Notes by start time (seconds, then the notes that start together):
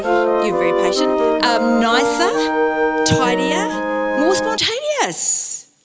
0.00 A3 F4 C5 F5
0.25 D#5
0.47 B3 G4 D5
0.93 C4 D#4 D#5
1.17 A#3
1.39 G#3 C5 F5
1.84 A#3 D4 A#4
2.31 D#3 D#4 G5
3.23 F#3 A#5
3.68 G#3 C5 G#5